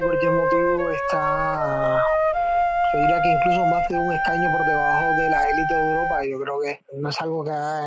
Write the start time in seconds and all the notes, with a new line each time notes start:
0.00 C5
0.78 C#5
1.57 D#5
2.33 F5
3.91 G5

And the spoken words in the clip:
por Y motivo, está yo diría que incluso más de un escaño por debajo de la élite de Europa. Yo creo que no es algo que